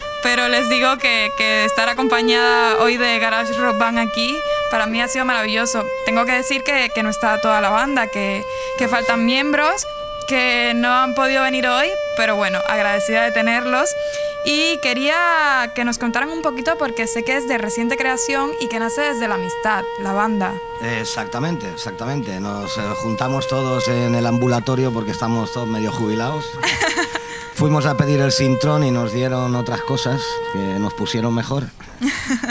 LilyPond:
\new Staff \with { instrumentName = "violin" } { \time 4/4 \tempo 4 = 61 d''4 cis''4 a'4 cis''4 | d''4 c''2 d''4 | c''2 d''2~ | d''1~ |
d''16 ais'2.~ ais'8.~ | ais'2. c''4~ | c''4 ais'2. | c''2 ais'2 | }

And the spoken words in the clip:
pero les digo que, que estar acompañada hoy de Garage Rock Band aquí, para mí ha sido maravilloso. Tengo que decir que, que no está toda la banda, que, que faltan miembros, que no han podido venir hoy, pero bueno, agradecida de tenerlos. Y quería que nos contaran un poquito porque sé que es de reciente creación y que nace desde la amistad, la banda. Exactamente, exactamente. Nos eh, juntamos todos en el ambulatorio porque estamos todos medio jubilados. Fuimos a pedir el Sintrón y nos dieron otras cosas que nos pusieron mejor.